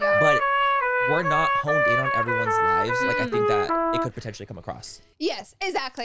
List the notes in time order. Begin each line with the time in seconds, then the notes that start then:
0.00 D5
0.39 C#5
0.81 B4
1.23 C#5
1.66 D5
2.04 C#5
2.27 B4
2.45 A4
2.87 B4
3.32 G#4
3.68 E4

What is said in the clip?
Yeah. But we're not honed in on everyone's lives. Like I think mm. that it could potentially come across. Yes, exactly.